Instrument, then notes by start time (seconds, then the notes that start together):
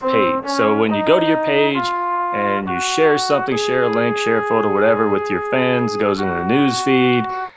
trombone
0.01 C4
0.43 C#4
0.89 D#4
1.74 F4
2.66 F#4
3.51 G#4
6.17 F#4